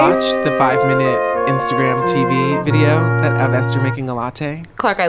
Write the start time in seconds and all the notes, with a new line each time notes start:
0.00 C4 G4 C5
0.07 D#5
0.68 A3 F4 F5
1.04 D#5
1.33 A#3 C#5
1.69 A#4
2.00 F3 C5
2.34 A4
2.50 D#4
2.64 A#2 C#4 F4 A#4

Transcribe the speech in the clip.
watched the five minute Instagram TV video that of Esther making a latte? Clark, I